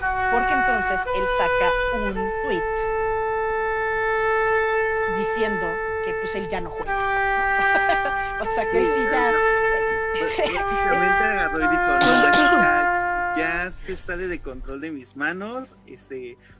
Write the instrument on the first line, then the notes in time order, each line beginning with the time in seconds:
oboe
0.00 F#4
1.06 B4
2.15 A4
6.86 G4
8.44 A4
10.54 G4
11.59 F4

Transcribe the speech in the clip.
porque entonces él saca un tweet diciendo que pues él ya no juega, ¿no? o sea que él sí ya... Eh, básicamente agarró y dijo, no, ya, ya se sale de control de mis manos, este,